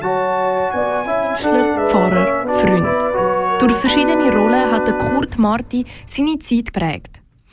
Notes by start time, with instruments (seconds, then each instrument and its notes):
0.00 tuba F#3, trombone F#4, horn C#5, trumpet A5
0.71 tuba B3, horn D5, trumpet G#5
1.05 tuba C#4, trombone E4, horn E5
1.41 tuba D4, trombone D4, horn A4, trumpet F#5
1.74 tuba G#3, horn B4, trumpet E5
2.09 tuba A#3, trombone C#4, horn C#5
2.42 tuba B3, trombone D4, trumpet D5
2.49 horn F#4
2.82 trombone E4, horn B4
3.13 tuba F#3, trombone F#4, trumpet C#5
3.49 horn A#4
3.84 tuba B3, trombone D4, horn F#4, trumpet B4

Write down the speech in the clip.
Sprachkünstler, Pfarrer, Freund. Durch verschiedene Rollen hat Kurt Marti seine Zeit geprägt.